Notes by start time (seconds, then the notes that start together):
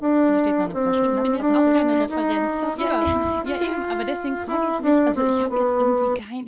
0.00 D4
0.73 C4
1.40 D4
2.09 D#4
2.77 E4
3.45 F4
4.47 E4
4.82 D4
5.15 C4
5.49 B3